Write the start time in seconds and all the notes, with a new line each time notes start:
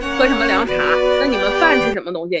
0.00 A#3 C#4 C#5 F#5
0.64 B3 F#4 B4 D5
1.28 G4 D5 G5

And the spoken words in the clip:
喝什么凉茶？那你们饭吃什么东西？